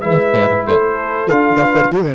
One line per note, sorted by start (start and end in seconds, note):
0.00 0.65 G#3
0.00 1.29 E4
0.00 0.65 B4
0.00 0.64 E5
0.66 1.29 A3
0.66 1.59 A4
0.66 1.29 C5
1.29 1.92 D4
1.29 1.92 F4
1.29 1.92 F5
1.59 1.91 B4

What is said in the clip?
kan dia fair nggak? Ya nggak fair juga